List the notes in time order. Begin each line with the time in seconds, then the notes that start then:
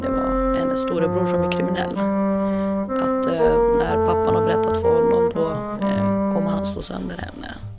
0.00 C4
0.97 F3
1.94 G3
2.87 C4
3.37 A#3
3.87 A3
4.81 A#3
5.34 G#3
5.78 G3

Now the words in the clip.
det var hennes storebror som är kriminell. Att eh, när pappan har berättat för honom då eh, kommer han slå sönder henne.